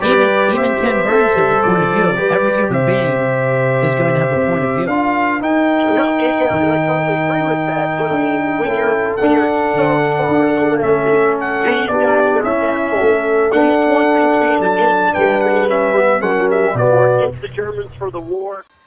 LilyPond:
<<
  \new Staff \with { instrumentName = "trumpet" } { \time 4/4 \tempo 4 = 111 d''4 e''2 d''4~ | d''4 e''2.~ | e''4 f''4 g''2~ | g''1~ |
g''4 fis''2. | e''4 fis''4 d''4 e''4~ | e''4 fis''2 a''4 | g''8 fis''8 e''4 fis''8 e''8 d''4 | }
  \new Staff \with { instrumentName = "horn" } { \time 4/4 b'4 c''2. | b'4 c''2.~ | c''4 ais'2.~ | ais'1 |
a'1~ | a'2 g'4 e'4 | a'1 | b'2 ais'4 fis'4 | }
  \new Staff \with { instrumentName = "trombone" } { \time 4/4 g'2 a'2 | g'1~ | g'4 f'4 dis'2~ | dis'1 |
e'4 d'2. | cis'2 d'4 cis'4~ | cis'4 d'2.~ | d'4 cis'8 b8 cis'4 b4 | }
  \new Staff \with { instrumentName = "tuba" } { \time 4/4 g4 c'8 b8 a8 g8 f4 | g4 c2. | c'4 d'4 dis'2 | dis2. d'4 |
cis'4 d'4 d4 d'4 | a2 b4 cis'4 | a4 d'2 fis4 | g2 fis4 b,4 | }
>>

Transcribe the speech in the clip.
For, even even Ken Burns has a point of view. Every human being is going to have a point of view. No, yeah, yeah, and I totally agree with that. But I mean, when you're when you're so far to the left, and these guys are assholes. I mean, it's one thing to be against the Japanese for for the war, or against the Germans for the war,